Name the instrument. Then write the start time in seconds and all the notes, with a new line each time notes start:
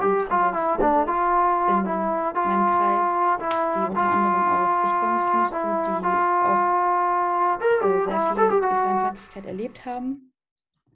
trombone
0.00 G4
0.30 F4
0.53 E4
0.80 D4
1.06 F4
1.84 E4
2.35 F4
3.39 E4
3.95 F4
5.51 E4
6.03 F4
7.60 A#4
7.81 G4
8.10 E4
8.37 A4
8.49 G4
8.62 F#4